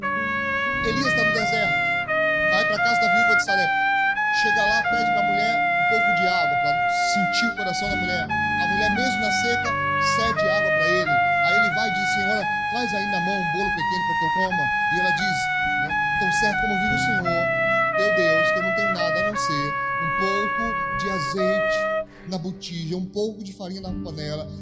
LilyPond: \new Staff \with { instrumentName = "trumpet" } { \time 4/4 \tempo 4 = 87 cis''4. dis''8 f''4 dis''4 | f''4 g''4 gis''4 f''4~ | f''2. fis''4 | gis''4 fis''4 cis''4 dis''4 |
f''4 fis''4 gis''2 | ais''4 gis''4 fis''4 gis''4 | fis''4 e''4 dis''4 e''8 dis''8 | cis''2. dis''4 | }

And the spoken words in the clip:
Elias está no deserto. Vai para a casa da viúva de Sarepta. Chega lá, pede para a mulher um pouco de água para sentir o coração da mulher. A mulher, mesmo na seca, cede água para ele. Aí ele vai e diz: Senhora, traz aí na mão um bolo pequeno para que eu coma. E ela diz: né, Tão certo como vive o Senhor, teu Deus, que eu não tenho nada a não ser um pouco de azeite na botija, um pouco de farinha na panela.